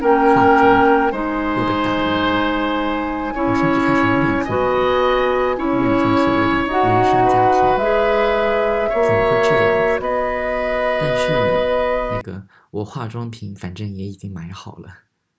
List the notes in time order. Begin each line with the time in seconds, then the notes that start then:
0.00 A#3 C#4 A#4 G5
1.10 G#3 D#4 C5 G#5
3.34 C#4 E4 C#5
4.44 B3 F#4 D#5
5.56 C#4 E4 C#5
6.66 D#4 F#4 F#5
7.24 B4
7.76 G#3 G#4 E5
8.89 A#3 F#4 C#5
9.99 B3 B4 D#5